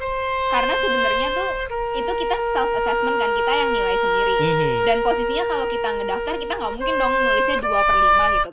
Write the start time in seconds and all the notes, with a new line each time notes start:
0.00 C5
1.69 A#4
6.79 C5
7.62 D5